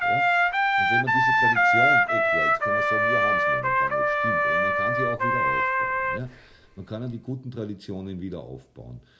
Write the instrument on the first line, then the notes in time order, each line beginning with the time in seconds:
trumpet
0.00 F5
0.52 G5
1.06 A5
1.55 F5
2.07 E5
2.60 D5
3.63 C5
3.90 D5
5.19 C5